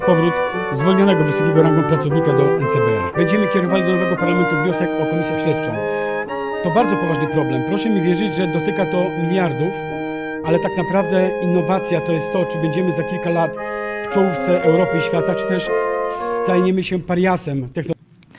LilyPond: <<
  \new Staff \with { instrumentName = "trumpet" } { \time 4/4 \tempo 4 = 115 d''4. cis''8 b'4 a'4 | g'4 c''4 d''4 dis''4 | f''4 g''2 gis''4 | ais''4 gis''4 g''2~ |
g''1 | ais''4 gis''2.~ | gis''2 dis''4 f''4~ | f''4 dis''2 cis''4 | }
  \new Staff \with { instrumentName = "horn" } { \time 4/4 b'4 a'4. g'4 fis'8 | g'4 a'4 b'4 c''4 | ais'2. c''4 | gis'4 ais'2.~ |
ais'1~ | ais'4 c''2.~ | c''2. cis''4~ | cis''2 c''4 ais'4 | }
  \new Staff \with { instrumentName = "trombone" } { \time 4/4 fis'4. e'8 d'4.~ d'16 c'16 | b4 c'4 g'2 | f'4 dis'2. | cis'8 dis'8 f'4 dis'2~ |
dis'1~ | dis'1~ | dis'2 gis'2 | ais'2 f'2 | }
  \new Staff \with { instrumentName = "tuba" } { \time 4/4 b4 fis4 g4 d4 | e4 a4 g4 c'4 | d'4 dis'4 dis4 gis4 | cis'4 d'4 dis'2 |
dis2. dis'4 | g4 gis2.~ | gis2. cis'8 c'8 | ais8 gis8 g4 a4 ais4 | }
>>